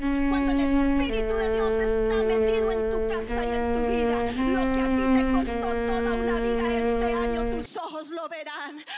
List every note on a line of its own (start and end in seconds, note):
0.00 1.09 C#4
1.09 3.27 A3
3.28 4.36 A#3
4.36 5.45 C4
5.46 7.64 A#3